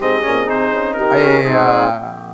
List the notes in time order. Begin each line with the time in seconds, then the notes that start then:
0.00 G#2 C4 G#4 D#5
0.22 A#2 C#4
0.46 C3 D#4 C5
0.72 C#3
0.93 D#3 G4 A#4
1.21 C#4
1.44 G#2 C4 D#4 G#4